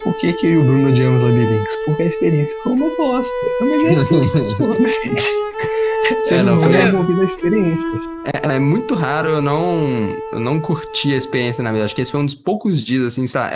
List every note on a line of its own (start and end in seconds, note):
0.00 2.76 A4
2.78 4.59 B4
4.59 5.06 A4
5.08 5.53 G#4
5.53 6.44 A4
6.44 6.90 G#4
6.91 7.37 F#4
7.40 8.32 E4
8.32 12.24 A4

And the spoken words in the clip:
Por que, que eu e o Bruno odiamos Labyrinths? Porque a experiência foi uma bosta. Mas é assim funciona, gente. Você é, não, não é envolvido a experiências. É, é, muito raro eu não, eu não curti a experiência, na verdade. Acho que esse foi um dos poucos dias, assim, sabe?